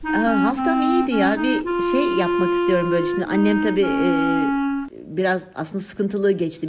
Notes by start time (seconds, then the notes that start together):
0.03 D#4
0.24 C#4
0.55 C4
1.09 C#4
1.34 D#4
1.63 F4
3.25 D#4
3.78 C#4